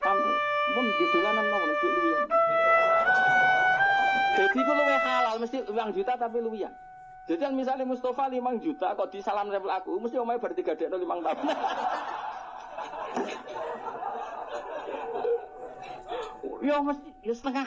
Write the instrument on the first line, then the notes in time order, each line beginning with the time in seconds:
trumpet
0.01 D5
2.30 E5
3.05 F#5
3.78 G5
4.56 E5
5.31 F#5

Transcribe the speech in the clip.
Sama pun gedolanan mawon dhuwit luwian. Jadi ku luwe halal mesti uang juta tapi luwian. Jadi kan misalnya Mustafa 5 juta kok di salam aku mesti omai berarti ada 5 tahun. Ya mesti ya setengah